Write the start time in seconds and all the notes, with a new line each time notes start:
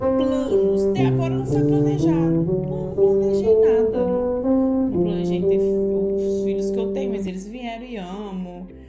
0.00 C4
0.49 G3
0.96 C3
1.48 D3
1.99 E3
2.46 F#3
2.96 G3
3.43 A3
3.93 B3
4.43 C4
4.94 F3
5.41 G3